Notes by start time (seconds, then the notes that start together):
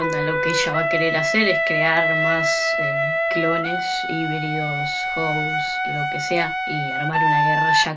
0.00 B4
0.73 E5
3.63 F#5
7.13 A5